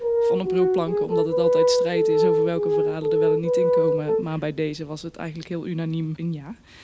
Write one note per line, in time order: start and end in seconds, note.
0.00 0.42 A#4
0.42 0.85 F#4
0.86 1.07 G#4
1.09 1.29 A4
1.29 1.91 B4
1.91 2.53 A4
2.53 2.96 G#4
3.01 3.43 A4
3.43 4.05 B4
4.05 4.26 A4